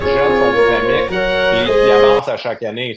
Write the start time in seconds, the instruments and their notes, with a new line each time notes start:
0.00 tuba C#4, cello F4, horn G#4, oboe C#5
0.27 tuba C4
0.54 tuba A#3, horn A#4
0.83 horn C5
1.08 tuba F#3, cello A#4, horn C#5, oboe F#5
1.65 tuba G#3, cello G#4, horn C5, oboe D#5